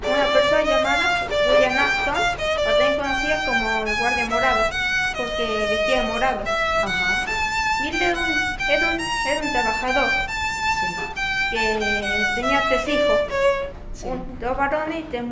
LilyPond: \new Staff \with { instrumentName = "violin" } { \time 4/4 \tempo 4 = 140 d''4. dis''8 f''4 d''4 | g''4 f''8 dis''8 d''4 g''4~ | g''4 gis''4 e''4 fis''4 | dis''2. e''4 |
fis''4 a''4. g''8 fis''4 | g''4 ais''4 a''4 g''4 | a''2 g''4 a''8 g''8 | fis''4 e''4 d''4 cis''4 | }